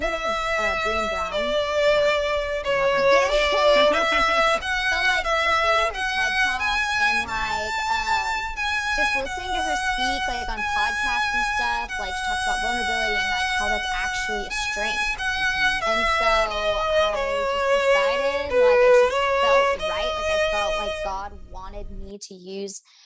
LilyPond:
\new Staff \with { instrumentName = "violin" } { \time 4/4 \tempo 4 = 91 e''2 d''2 | cis''4 d''4 e''4 fis''4 | e''4 fis''4 gis''4 a''4~ | a''4 gis''4 fis''2 |
gis''2 fis''2~ | fis''2 gis''4 fis''4 | e''4 dis''4 cis''2 | b'4 cis''4 dis''2 | }